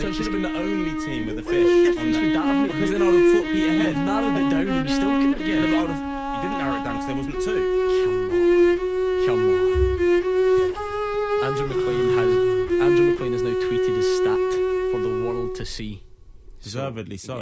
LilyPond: \new Staff \with { instrumentName = "viola" } { \time 4/4 \tempo 4 = 123 dis'2. f'4 | dis'4 cis'8 dis'8 f'4 dis'4 | cis'4. c'8 cis'4 dis'4 | cis'2. fis'4~ |
fis'4 f'4 fis'2~ | fis'8 f'8 fis'4 gis'2 | fis'2 f'4 fis'4~ | fis'1 | }